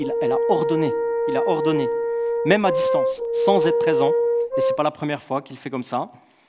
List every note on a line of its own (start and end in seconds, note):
0.00 2.63 A#4
2.63 3.16 C5
3.18 4.51 A#4
4.51 4.77 C5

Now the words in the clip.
elle a ordonnée. Il a ordonné même à distance, sans être présent. Et ce n'est pas la première fois qu'il fait comme ça.